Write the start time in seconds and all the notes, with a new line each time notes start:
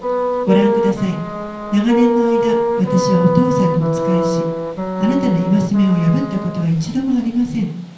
0.00 B3
0.46 A#3
0.95 G#3
1.87 A#3
2.84 B3
3.79 E3
4.75 F#3
5.71 G#3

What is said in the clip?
ご覧ください。長年の間私はお父さんにお仕えしあなたの戒めを破ったことは一度もありません。